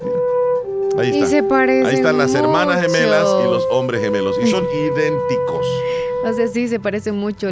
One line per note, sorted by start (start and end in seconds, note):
0.00 0.63 B4
0.63 2.61 G4
2.63 3.92 C5
3.92 6.56 B4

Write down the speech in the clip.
Mira. Ahí Y está. se parecen Ahí están las hermanas gemelas y los hombres gemelos. Y son idénticos. O sea, sí, se parecen mucho.